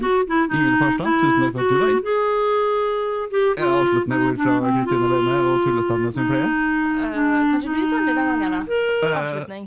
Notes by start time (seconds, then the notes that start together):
0.01 F#4
0.27 E4
0.48 D#4
1.02 E4
1.54 F#4
2.02 G#4
3.30 G4
3.58 F4
4.06 D#4
4.35 D4
4.60 C4
4.85 F4
6.13 D#4
7.12 D4
7.63 D#4
8.66 A#4